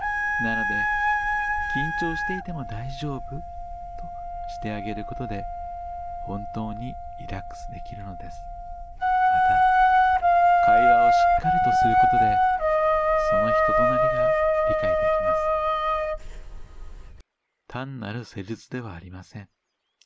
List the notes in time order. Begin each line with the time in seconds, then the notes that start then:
0.00 G#5
2.39 F5
8.98 F#5
10.21 F5
11.41 F#5
12.59 D#5